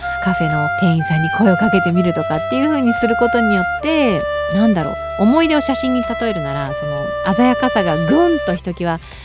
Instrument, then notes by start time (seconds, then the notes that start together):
clarinet
0.00 F5
0.97 G5
1.44 F5
1.93 E5
2.85 F5
3.80 D5
4.77 E5
6.67 D5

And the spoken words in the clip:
カフェの店員さんに声をかけてみるとかっていう風にすることによってなんだろう思い出を写真に例えるならその鮮やかさがぐんとひときわ